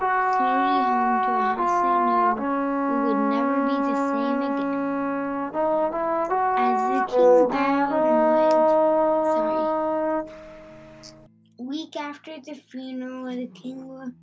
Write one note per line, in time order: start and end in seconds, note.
0.00 1.57 F#4
1.57 2.36 F4
2.37 5.53 C#4
5.53 5.91 D#4
5.91 6.29 E4
6.29 7.08 F#4
7.09 7.48 B3
7.53 7.89 C#4
7.89 10.26 D#4